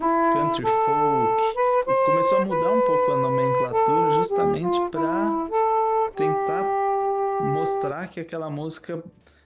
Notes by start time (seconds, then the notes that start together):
0.00 E4
0.62 A4
1.54 B4
1.85 C5
2.48 B4
3.70 A4
4.27 G4
4.59 F4
4.90 E4
5.48 A4
6.13 G4